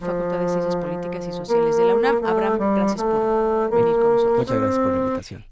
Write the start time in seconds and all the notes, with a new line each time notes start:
0.00 F3
1.47 A#3
2.21 A3
2.58 G3
2.96 A3
3.69 A#3
4.46 C4